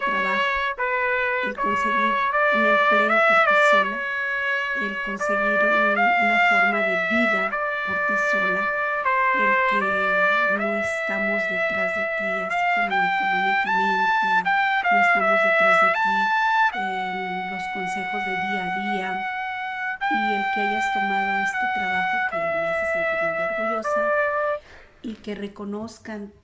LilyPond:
\new Staff \with { instrumentName = "trumpet" } { \time 4/4 \tempo 4 = 78 cis''4 b'4 cis''4 d''4 | e''8 d''8 cis''4.~ cis''16 d''4 f''16~ | f''8. e''4 d''2 c''16~ | c''8. d''4 e''2~ e''16~ |
e''16 f''8 g''4 a''4 g''8 f''8 e''16~ | e''8. a''4 fis''2~ fis''16~ | fis''2 g''2 | fis''4 e''2 d''4 | }